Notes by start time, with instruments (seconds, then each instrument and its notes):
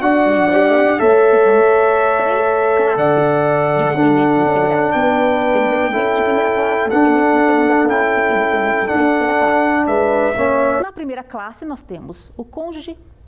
0.00 tuba D4, trombone F#4, horn D5, trumpet F#5
0.52 trombone G4
0.99 tuba A3, trombone A4, horn C#5, trumpet E5
2.96 tuba D3, horn D5, trumpet F#5
3.94 tuba D4, trombone D4, horn A4
4.44 tuba C#4
4.92 tuba B3, horn B4, trumpet G5
5.91 tuba C#4, trombone E4, horn A4
6.90 tuba D4, trombone D4, trumpet F#5
7.87 tuba C#4, trombone E4, trumpet G5
8.86 trombone D4, tuba D4, trumpet F#5
9.86 tuba G#3, horn B4, trumpet E5
10.34 tuba A#3, trombone C#4, horn C#5